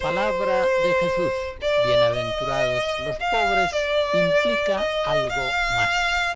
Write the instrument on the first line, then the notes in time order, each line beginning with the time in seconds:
violin
0.00 C5
1.61 D5
2.12 D#5
3.20 F5
3.72 D5
4.77 D#5
5.29 F5